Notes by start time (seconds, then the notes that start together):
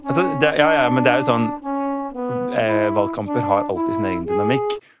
0.00 C#4
0.54 D4
1.59 C#4
2.11 B3
2.63 E4
3.23 D4
3.71 E4
4.24 G#4